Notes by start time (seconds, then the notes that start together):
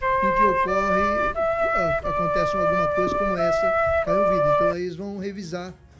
0.01 C5
0.66 D5
1.34 E5
2.02 D5
3.37 E5
4.05 D5